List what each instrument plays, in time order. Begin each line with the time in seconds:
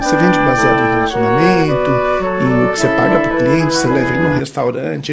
0.00 bassoon B3, clarinet D4, oboe D5, flute G5
0.55 bassoon A3, clarinet E4
1.09 bassoon A#3, clarinet F#4, oboe C#5, flute F#5
1.66 bassoon B3, oboe B4, flute D5
2.19 bassoon F#3, oboe A4, flute C#5
2.48 flute D5
2.76 bassoon C#3, clarinet E4, flute E5
3.05 bassoon D3
3.30 bassoon E3, flute B4
3.57 oboe G#4
3.73 oboe F#4
3.87 bassoon E2, oboe G#4
4.15 clarinet D4